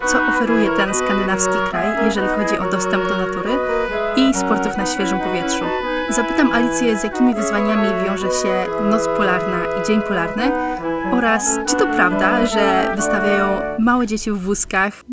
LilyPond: <<
  \new Staff \with { instrumentName = "flute" } { \time 4/4 \tempo 4 = 139 b'4. cis''8 dis''4 cis''4 | e''4 dis''4 cis''2 | dis''4 e''4 fis''2~ | fis''4 a''8 gis''2~ gis''8~ |
gis''8 fis''8 e''2 dis''4 | e''1 | fis''4 gis''2 fis''4 | e''2 d''2 | }
  \new Staff \with { instrumentName = "oboe" } { \time 4/4 fis'4 gis'8 ais'8 b'4 ais'4 | gis'4 fis'8 gis'8 ais'2 | b'2 ais'4 b'4~ | b'1~ |
b'4 cis''2 b'4~ | b'1~ | b'2. fis'4 | b'4 a'8 g'8 fis'2 | }
  \new Staff \with { instrumentName = "clarinet" } { \time 4/4 dis'4 e'4 fis'2 | b8 cis'8 dis'8 e'8 fis'2~ | fis'4 gis'4 cis'4 dis'8 e'8 | fis'8 e'8 fis'8 dis'8 e'2~ |
e'8 fis'8 gis'4 fis'2 | gis'1 | dis'4 e'4 b8 cis'8 d'4~ | d'4 cis'4 a2 | }
  \new Staff \with { instrumentName = "bassoon" } { \time 4/4 b4 e4 b,4 fis4 | gis8 ais8 b4 fis2 | b8 ais8 gis4 fis4 b8 cis'8 | dis'8 cis'8 dis'8 b8 e'4 e4 |
e'8 dis'8 cis'8 b8 a8 fis8 b4 | e2. gis4 | b4 e8 fis8 gis8 a8 b8 a8 | g4 a4 d2 | }
>>